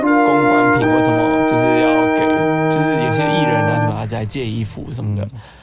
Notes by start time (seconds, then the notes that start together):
0.00 D4 F4 F5
0.06 A#4
0.81 D#4 G5
2.35 D#3
3.16 D4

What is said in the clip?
公关品或什么，就是要给，就是有些艺人啊什么要来借衣服什么的，嗯、